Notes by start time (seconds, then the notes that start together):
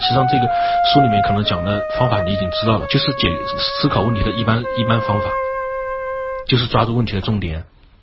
0.00 F#5
0.46 F5
1.42 D#5
2.78 C#5
4.62 C5